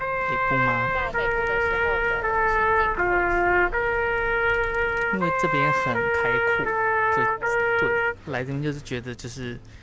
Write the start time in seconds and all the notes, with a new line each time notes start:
0.00 C5
1.13 A#4
2.23 A4
2.98 F4
3.72 A#4
5.20 C5
5.94 A#4
6.65 A4
7.42 A#4